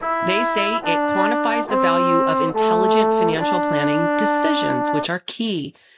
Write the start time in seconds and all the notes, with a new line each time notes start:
0.01 E4
0.83 D4
1.69 C4
2.53 A3
3.38 D4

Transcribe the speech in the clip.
They say it quantifies the value of intelligent financial planning decisions, which are key.